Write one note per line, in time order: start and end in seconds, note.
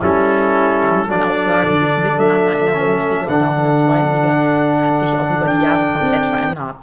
0.00 1.08 G3
0.00 1.07 C#4
0.00 1.07 E4
0.00 1.10 A4
1.07 1.62 F#3
1.07 2.71 D4
1.07 6.52 A4
1.07 2.18 D5
1.63 2.17 D3
2.17 3.26 A3
2.17 3.27 E5
2.73 3.27 C#4
3.28 5.44 D3
3.28 6.53 D4
3.28 5.46 F#5
5.44 5.98 D4
5.44 6.53 G5
6.01 6.53 C4